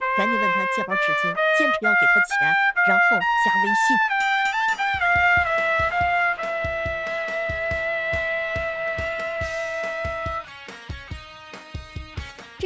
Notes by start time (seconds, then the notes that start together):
0.00 C5
0.89 D5
1.35 D#5
1.83 F5
2.29 G5
2.75 F5
3.20 A#5
3.65 A5
4.09 G5
4.52 A5
4.78 G5
5.00 F5
5.44 E5
5.90 F5
6.37 E5